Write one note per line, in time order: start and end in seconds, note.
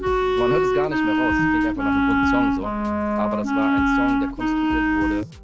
0.00 0.87 F#4
0.87 1.74 D#4
1.75 2.60 C#4
2.60 3.44 G#3
3.44 4.31 C#4
4.38 5.23 D#4